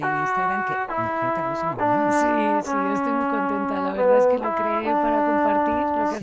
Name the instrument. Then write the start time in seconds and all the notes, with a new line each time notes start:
trombone
0.02 F#4
0.89 E4
1.79 D4
2.65 C#4
3.95 B3
4.43 E4
4.84 D4